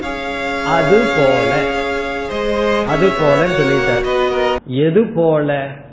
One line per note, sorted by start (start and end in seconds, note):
0.00 2.29 C#4
0.00 3.45 G#4
0.00 2.28 C#5
0.00 2.30 F5
2.28 2.87 G#3
2.28 2.85 C5
2.28 2.87 D#5
2.87 3.15 C#4
2.87 4.04 C#5
2.87 3.45 E5
3.15 3.44 B3
3.45 4.03 A#3
3.45 4.58 F#4
3.45 4.02 F#5
4.03 4.58 B3
4.03 4.30 B4
4.03 4.58 D#5
4.30 4.58 A#4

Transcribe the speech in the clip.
அது போல. அது போலன்னு சொல்லிட்டார். எது போல?